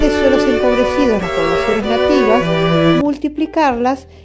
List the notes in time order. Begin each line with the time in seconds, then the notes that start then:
0.00 D4 F#4 A4 D5
0.58 B3 B4
1.18 A#3 G4 C#5 E5
1.80 B3 F#4 B4 D5
2.13 C#5
2.39 E3 G4 D5
2.72 E4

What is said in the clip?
de suelos empobrecidos las poblaciones nativas, multiplicarlas